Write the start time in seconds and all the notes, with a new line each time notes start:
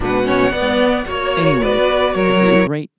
0.00 B2 D4 B4 F#5
0.24 C#4 C#5
0.51 B3 D5
1.05 A#3 F#4 C#5
1.62 B3 B4 D5
2.14 F#3 A#4 C#5
2.42 E4